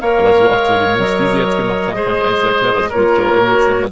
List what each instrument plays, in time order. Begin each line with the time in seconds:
0.00 bassoon A#3, clarinet A#4, oboe C#5, flute F5
0.50 bassoon G#3
0.98 bassoon F#3, flute D#5
1.94 bassoon G#3, clarinet G#4, oboe C5
2.89 bassoon A#3, clarinet F4, oboe A#4, flute C#5
3.42 clarinet F#4